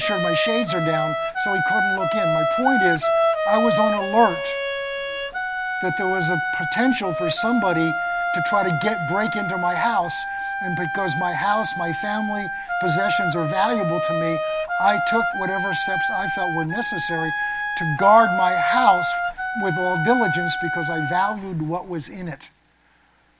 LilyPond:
\new Staff \with { instrumentName = "clarinet" } { \time 4/4 \tempo 4 = 90 dis''4 e''4 fis''4 e''4 | fis''8 e''8 dis''4 cis''2 | fis''2~ fis''8 dis''8 f''4~ | f''2. g''4~ |
g''2. f''4 | dis''2 f''4 g''4~ | g''4 gis''2 f''4~ | f''4 fis''2. | }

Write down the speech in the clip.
sure my shades are down so he couldn't look in. My point is, I was on alert that there was a potential for somebody to try to get break into my house and because my house my family possessions are valuable to me I took whatever steps I felt were necessary to guard my house with all diligence because I valued what was in it.